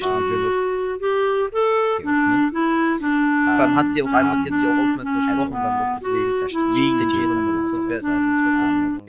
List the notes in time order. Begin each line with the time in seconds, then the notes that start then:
0.00 F#4
0.99 G4
1.51 A4
2.02 D4
2.51 E4
2.99 D4
4.01 C#4
4.47 D4
5.02 C#4
5.50 B3
6.00 F#4
6.50 E4
8.00 D4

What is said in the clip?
schön ähm, gegendert. geöffnet. Vor allem hat sie auch da einmal, sie hat sich haben- auch oftmals versprochen also, dann noch, deswegen. Da steht, ich Wegen zitiere jetzt einfach mal aus der Website. nicht versprochen. Ähm,